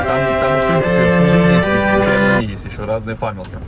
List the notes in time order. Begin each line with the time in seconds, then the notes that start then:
0.00 C4 G4 C5 E5
0.81 F3 A4 D5
1.62 G3 G4 B4
2.05 F4